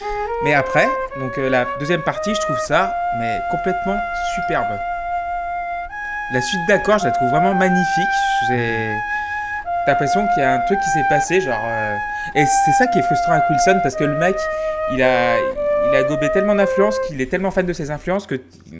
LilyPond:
\new Staff \with { instrumentName = "flute" } { \time 4/4 \tempo 4 = 112 gis'8 ais'8 c''4 cis''2 | dis''4 f''2.~ | f''2. gis''4~ | gis''4 f''4 g''2 |
gis''2 f''2 | g''4 gis''2 g''4 | f''2 dis''2 | c''4 d''4 dis''4 c''4 | }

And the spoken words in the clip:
Mais après, donc euh, la deuxième partie, je trouve ça mais complètement superbe. La suite d'accords, je la trouve vraiment magnifique. J'ai l'impression qu'il y a un truc qui s'est passé, genre. Euh, et c'est ça qui est frustrant avec Wilson parce que le mec, il a, il a gobé tellement d'influences qu'il est tellement fan de ses influences que